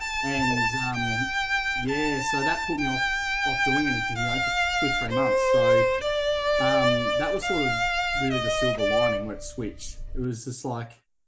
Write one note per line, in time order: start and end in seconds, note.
0.00 0.92 A5
0.93 1.86 G5
1.88 2.78 A5
2.78 4.15 G5
4.15 5.07 F5
5.10 6.01 C5
6.01 7.39 D5
7.41 8.30 F5
8.30 8.76 D#5
8.78 9.25 D5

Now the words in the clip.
and um, yeah, so that put me off off doing anything, you know, for good three months. So um, that was sort of really the silver lining where it switched. It was just like,